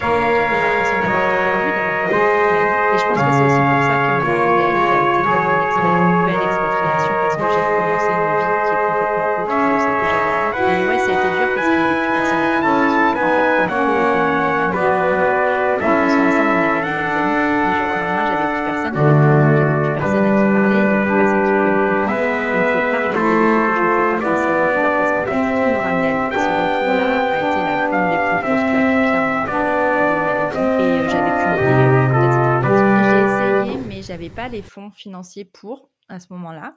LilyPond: <<
  \new Staff \with { instrumentName = "trumpet" } { \time 4/4 \tempo 4 = 57 f''4 dis''2 f''4 | cis''2 dis''2~ | dis''4 e''4 fis''4 gis''4 | a''8 gis''8 fis''4 d''4 e''4 |
fis''2 d''4 b'4~ | b'4 e''4 c''4 d''4 | e''4 g''4. f''8 e''4 | d''4 dis''2 d''4 | }
  \new Staff \with { instrumentName = "trumpet" } { \time 4/4 cis''2 c''4 cis''4~ | cis''2. c''4~ | c''4 cis''4 b'2 | a'8 b'8 cis''4 b'4 a'4~ |
a'2 fis'4 d'4 | g'4 b'4 a'4 g'4~ | g'1~ | g'4. f'8 g'8 a'8 b'4 | }
  \new Staff \with { instrumentName = "saxophone" } { \time 4/4 ais'2 gis'2 | f'4 gis'4 ais'4 gis'4~ | gis'2 fis'4 e'4~ | e'8 dis'8 cis'4 fis'4 e'4 |
d'2 a4 g4 | d'4 b4 e'8 f'8 e'8 d'8 | c'4 d'8 c'8 d'4 c'4 | d'4 c'8 d'8 dis'8 f'8 g'4 | }
  \new Staff \with { instrumentName = "double bass" } { \time 4/4 ais8 gis8 fis4 gis4 cis4 | ais8 gis8 fis8 f8 fis8 dis8 gis4~ | gis4 cis'8 dis'8 e'8 dis'8 e'8 dis'8 | cis'8 b8 ais4 b4 cis'4 |
d'2 d4 g4~ | g4 gis4 a4 b4 | c'4 b2 c'4 | b4 c'4 c4 g4 | }
>>